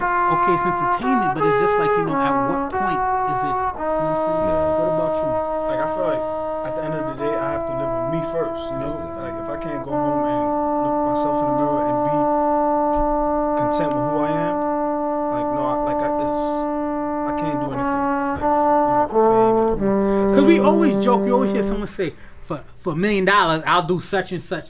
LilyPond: \new Staff \with { instrumentName = "trombone" } { \time 4/4 \tempo 4 = 88 f'4. fis'8 gis'4 cis'4 | fis'4. dis'2~ dis'8~ | dis'2~ dis'8 e'4.~ | e'2~ e'8 d'4.~ |
d'1~ | d'1~ | d'2 cis'4 d'4 | a4 g2. | }